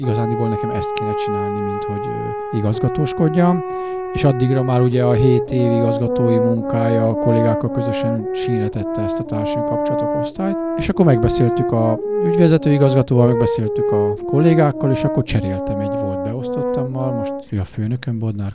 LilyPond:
\new Staff \with { instrumentName = "horn" } { \time 4/4 \tempo 4 = 110 gis'1~ | gis'4 fis'2.~ | fis'4 gis'4 cis'4 b4 | cis'4 d'4 cis'4 fis'4 |
e'4 d'2 e'4 | f'4. dis'8 gis'4 cis'4 | ais'4 gis'4 f'4 dis'4 | cis'2 b4 cis'4 | }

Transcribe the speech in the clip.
igazándiból nekem ezt kéne csinálni, mint hogy igazgatóskodjam, és addigra már ugye a 7 év igazgatói munkája a kollégákkal közösen sínre ezt a társadalmi kapcsolatok osztályt, és akkor megbeszéltük a ügyvezető igazgatóval, megbeszéltük a kollégákkal, és akkor cseréltem egy volt beosztottammal, most ő a főnököm, Bodnár